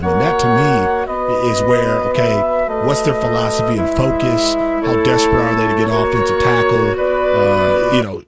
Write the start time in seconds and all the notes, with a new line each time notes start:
0.00 A#3 F#4 C#5 F#5
1.06 B3 B4 D#5
2.15 E5
2.67 A3 D#5
3.75 G#3 E4 E5
4.81 A3 A4 C#5
5.88 A#3 F#4 C#5
6.96 B3 B4 D5